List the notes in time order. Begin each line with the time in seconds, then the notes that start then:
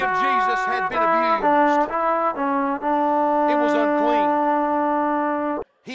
0.00 F#4
0.93 E4
1.41 D4
1.89 E4
2.35 C#4
2.80 D4